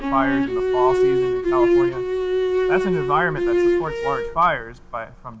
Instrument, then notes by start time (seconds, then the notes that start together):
viola
0.00 C#4
0.47 F#4
1.43 F4
1.91 F#4
3.36 F4
3.86 A#4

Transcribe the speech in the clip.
fires in the fall season in California. That's an environment that supports large fires by, from